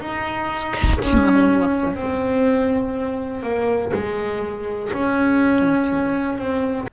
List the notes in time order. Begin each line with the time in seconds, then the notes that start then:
0.00 D#4
1.00 C#4
1.95 C4
3.42 A#3
3.93 G#3
4.93 C#4
6.38 C4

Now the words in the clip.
En tout cas, c'était marrant de voir ça quoi. Donc. Euh,